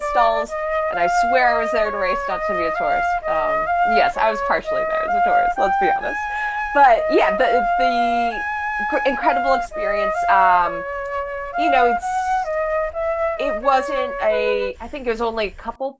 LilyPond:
\new Staff \with { instrumentName = "flute" } { \time 4/4 \tempo 4 = 130 d''4 dis''4 f''4 dis''4 | cis''4 dis''4 f''4 dis''4 | f''4 cis''4 dis''4 f''4 | g''4 gis''2 dis''4 |
f''2 gis''2 | f''4 dis''4 f''4 cis''4~ | cis''4 f''4 fis''4 dis''4 | e''4 dis''8 cis''4. b'4 | }